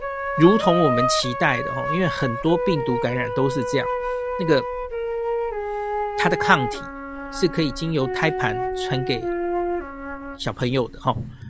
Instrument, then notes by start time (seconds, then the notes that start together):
flute
0.00 C#5
0.60 D#5
1.22 C#5
2.46 B4
2.75 A#4
3.06 B4
4.90 A#4
5.51 G#4
6.73 C#4
7.98 F#4
9.20 F4
9.80 C#4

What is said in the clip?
如同我们期待的哦，因为很多病毒感染都是这样，那个它的抗体是可以经由胎盘传给小朋友的哈。